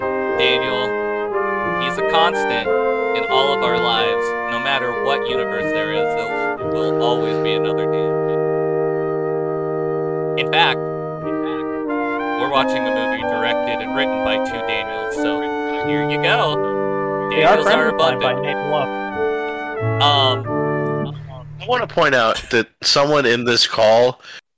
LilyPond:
<<
  \new Staff \with { instrumentName = "trumpet" } { \time 4/4 \tempo 4 = 91 c''2 d''4 dis''8 g''8 | f''2 d''2 | dis''4 f''4 dis''2~ | dis''1~ |
dis''2 f''8 g''8 gis''4 | g''2. fis''4~ | fis''4 d''2. | g''4 fis''4 e''4 d''4 | }
  \new Staff \with { instrumentName = "horn" } { \time 4/4 g'4 gis'2 ais'4 | c''8 ais'8 a'4 ais'2~ | ais'4. gis'8 g'2~ | g'1~ |
g'4 ais'2 c''4 | d''4 c''4 ais'8 a'4.~ | a'4 b'2.~ | b'4 a'4. g'8 fis'4 | }
  \new Staff \with { instrumentName = "trombone" } { \time 4/4 dis'2 f'4 dis'8 d'8 | c'4 f'2. | ais8 dis'4 d'8 ais2~ | ais1~ |
ais4 g'4 f'4 dis'4 | d'4 dis'4 e'4 d'4~ | d'1~ | d'2 cis'4 a4 | }
  \new Staff \with { instrumentName = "tuba" } { \time 4/4 c'8 ais8 gis4 g8 f8 g4 | a4 g8 f8 ais4. gis8 | g8 dis8 ais4 dis2~ | dis1~ |
dis4 dis'4 d'4 c'4 | b4 c'4 cis'4 d'4 | d4 g2.~ | g4 a4 a,4 d4 | }
>>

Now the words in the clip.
Daniel. He's a constant. in all of our lives, no matter what universe there is, there will, will always be another Dan. In fact, we're watching a movie directed and written by two Daniels, so here you go. They are Daniels friends are of mine by name alone. Um, I want to point out that someone in this call